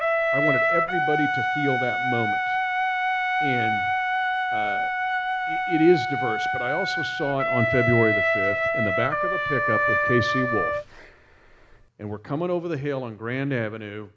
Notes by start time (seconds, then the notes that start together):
0.00 E5
0.88 F#5
7.39 E5
9.10 D5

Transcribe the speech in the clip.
I wanted everybody to feel that moment. And uh, it, it is diverse, but I also saw it on February the 5th in the back of a pickup with Casey Wolf. And we're coming over the hill on Grand Avenue.